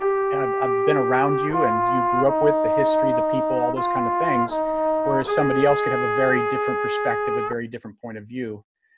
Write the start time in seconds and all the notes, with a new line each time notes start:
0.00 G4
1.52 F4
2.26 D#4
3.75 F4
4.49 D#4
5.27 G#4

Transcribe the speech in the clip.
have, have been around you and you grew up with, the history, the people, all those kind of things. Whereas somebody else could have a very different perspective, a very different point of view.